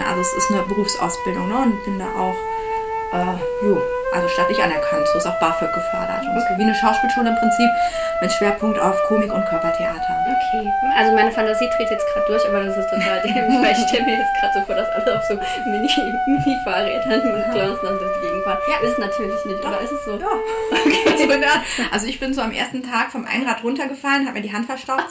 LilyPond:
\new Staff \with { instrumentName = "flute" } { \time 4/4 \tempo 4 = 89 c''4 b'2 a'4~ | a'4 b'4 c''4 d''8. e''16~ | e''4~ e''16 f''8 g''4 f''4 e''16~ | e''8. d''4 e''4 fis''4 g''16~ |
g''8. e''4 d''4 e''4 fis''16~ | fis''8. g''4 e''4 fis''4~ fis''16~ | fis''8. e''4. d''4.~ d''16~ | d''2 a'2 | }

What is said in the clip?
Also es ist eine Berufsausbildung ne? und bin da auch, äh, jo, also staatlich anerkannt. So ist auch BAföG gefördert und so. Wie eine Schauspielschule im Prinzip mit Schwerpunkt auf Komik und Körpertheater. Okay, also meine Fantasie dreht jetzt gerade durch, aber das ist total dämlich, weil ich stelle mir jetzt gerade so vor, dass alle auf so Mini- Mini-Fahrrädern mit Clowns dann durch die Gegend fahren. Ja. Ist natürlich nicht, oder ist es so? Ja. Art. also ich bin so am ersten Tag vom Einrad runtergefallen, habe mir die Hand verstaucht.